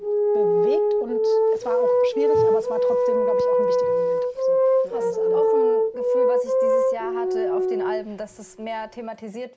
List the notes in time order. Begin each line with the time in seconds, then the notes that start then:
0.00 G#4
1.07 A4
1.61 B4
2.12 A4
2.63 B4
4.35 C5
4.90 A#4
5.13 A4
5.94 B4
6.45 C5
7.00 F#4